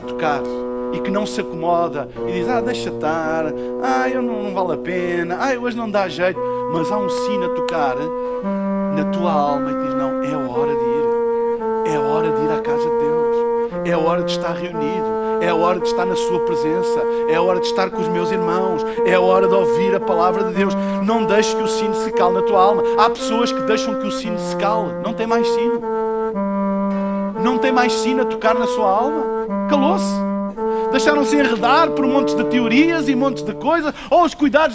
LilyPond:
\new Staff \with { instrumentName = "bassoon" } { \time 4/4 \tempo 4 = 57 b,2 ais,4 b,4~ | b,2 b2 | g4 c'4 ais4 a4 | ais4 f4 a4 ais4~ |
ais4 a4 ais4 a8 g8 | a4 ais4 c'4 f4 | ais8 a8 g4 a4 b8 a8 | g4 a4 d2 | }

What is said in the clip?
tocar e que não se acomoda e diz: Ah, deixa estar, ah, eu não, não vale a pena, ah, hoje não dá jeito. Mas há um sino a tocar na tua alma e diz: Não, é hora de ir. É hora de ir à casa de Deus. É hora de estar reunido. É hora de estar na Sua presença. É hora de estar com os meus irmãos. É hora de ouvir a palavra de Deus. Não deixes que o sino se cale na tua alma. Há pessoas que deixam que o sino se cale. Não tem mais sino. Não tem mais sino a tocar na sua alma. Calou-se. Deixaram-se enredar por montes de teorias e montes de coisas, ou os cuidados